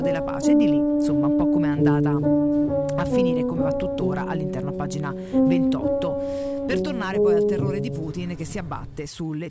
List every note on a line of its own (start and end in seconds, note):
0.00 0.42 C#4
0.42 1.76 D4
1.77 2.22 D3
2.22 2.67 D4
2.67 3.10 C#4
3.10 3.55 B3
3.57 3.99 C#4
3.99 5.32 F#3
5.32 5.77 C4
5.80 6.70 C#4
6.70 7.12 F#3
7.12 7.57 G#3
7.58 8.03 C#3